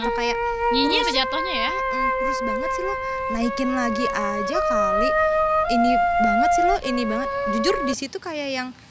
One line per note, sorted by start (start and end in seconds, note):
0.01 1.12 A#4
1.12 3.39 C5
3.40 4.52 C#5
4.52 5.64 D#5
5.64 6.77 F5
6.82 7.93 C#5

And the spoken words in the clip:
atau kayak nyinyir kurus. jatuhnya ya Mm-mm, kurus banget sih lo. Naikin lagi aja kali. Ini banget sih lo, ini banget. Jujur di situ kayak yang